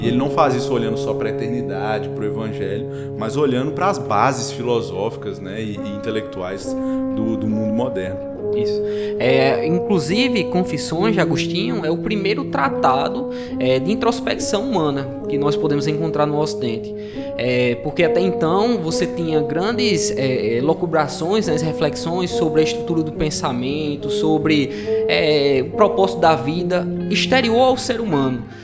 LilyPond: \new Staff \with { instrumentName = "tuba" } { \time 4/4 \tempo 4 = 70 cis1~ | cis2~ cis8. cis'4 c'16~ | c'8. cis'4 gis4 ais4 b16~ | b8. e2 b4 c'16~ |
c'8. cis'4 gis2~ gis16 | cis'4 ais4 b8 ais8 gis4 | fis4 b4 ais4 fis4 | gis4 a4 ais4 f4 | }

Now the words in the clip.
E ele não faz isso olhando só para a eternidade, para o evangelho, mas olhando para as bases filosóficas né, e, e intelectuais do, do mundo moderno. Isso. É, inclusive, Confissões de Agostinho é o primeiro tratado é, de introspecção humana que nós podemos encontrar no Ocidente. É, porque até então você tinha grandes é, é locubrações, né, reflexões sobre a estrutura do pensamento, sobre é, o propósito da vida exterior ao ser humano